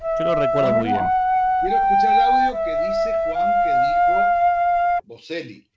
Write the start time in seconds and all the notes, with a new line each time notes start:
0.00 E5
0.84 F#5
1.67 G5
2.52 E5
3.33 F5